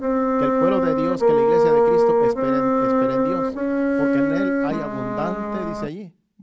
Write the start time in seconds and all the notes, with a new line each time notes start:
0.00 C4
1.19 A#3
2.34 C4
3.55 C#4
4.70 G#3